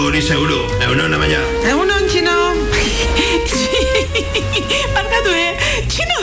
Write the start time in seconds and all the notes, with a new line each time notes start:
0.00 B4
1.17 A#4
1.73 G#4
2.89 A#4
3.48 C5
4.08 C#5